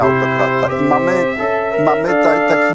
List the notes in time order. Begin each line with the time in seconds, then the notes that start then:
0.00 C3 E4 G4 C5
0.66 C4 G4 C5 E5
1.38 C#4 A4 E5
1.72 A#4
2.06 D4 A4 D5 F5